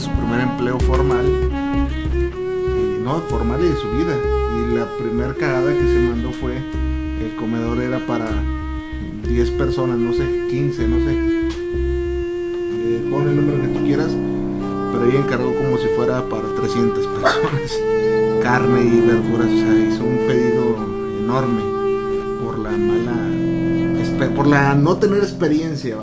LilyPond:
\new Staff \with { instrumentName = "viola" } { \time 4/4 \tempo 4 = 78 cis'4 fis'4 cis'8 dis'16 f'16 fis'4 | gis'2. f'4 | dis'1 | f'2 e'4 f'4~ |
f'2. g'4 | a'4 g'4. a'16 ais'16 a'4 | g'8 f'8 e'4 a'4 g'4~ | g'4. f'8 e'2 | }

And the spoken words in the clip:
su primer empleo formal. No, formal y de su vida. Y la primer cagada que se mandó fue, el comedor era para 10 personas, no sé, 15, no sé. Eh, pon el número que tú quieras, pero ella encargó como si fuera para 300 personas. Carne y verduras, o sea, hizo un pedido enorme por la mala por la no tener experiencia,